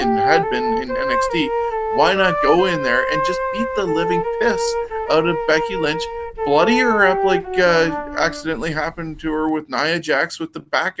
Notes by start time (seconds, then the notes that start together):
0.00 G4
0.42 A4
0.88 C5
1.28 A#4
1.70 A4
2.13 D5
2.57 C5
3.85 A4
4.23 A#4
4.90 A4
5.06 A#4
6.37 A4
6.99 G4
7.43 F#4
7.65 D4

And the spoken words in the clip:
and had been in NXT, why not go in there and just beat the living piss out of Becky Lynch, bloody her up like uh, accidentally happened to her with Nia Jax with the back